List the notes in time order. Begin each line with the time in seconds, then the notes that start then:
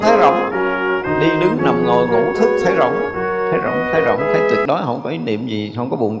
0.00 G#3 C4 D#4 G#4
0.26 F4
0.51 F#3 C#4 F#4 A#4
1.03 D#3 D#4 C5
1.56 F3 C#4 G#4 C#5
1.81 B3
2.08 F#3 A#3 F#4
2.34 G#3 B3
2.60 A#3 C#4
2.84 G#4
3.12 F#3 F#4 A#4
3.64 B3 B4 D#5
3.93 A#3
4.17 G#3 G#4 E5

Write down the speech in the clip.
thấy rỗng. Đi đứng nằm ngồi ngủ thức thấy rỗng. Thấy rỗng thấy rỗng thấy tuyệt đối không có ý niệm gì không có buồn